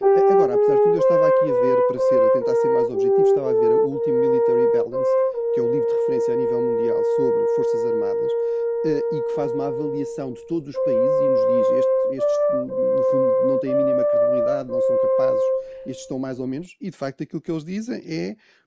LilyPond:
\new Staff \with { instrumentName = "horn" } { \time 4/4 \tempo 4 = 123 g'4 gis'4 c''4 b'4 | c''4 ais'4 g'4 a'4 | ais'2 c''4 ais'4~ | ais'1~ |
ais'1~ | ais'2 c''2~ | c''4 d''4 c''2 | d''2 c''2 | }